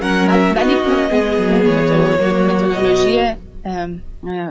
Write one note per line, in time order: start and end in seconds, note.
0.00 0.55 F#3
0.00 0.55 C#4
0.00 0.55 A#4
0.00 0.28 F#5
0.29 0.55 E5
0.55 0.82 B3
0.55 0.83 D#4
0.55 1.09 F#4
0.55 1.65 D#5
0.82 1.10 A#3
0.82 1.11 C#4
1.09 1.37 G#3
1.09 2.19 B3
1.09 2.18 G#4
1.37 1.65 F#3
1.65 2.18 E3
1.65 2.71 C#5
2.18 2.72 F#3
2.18 2.73 A#3
2.18 3.29 F#4
2.71 3.28 B2
2.71 3.30 F#3
2.71 3.26 D#5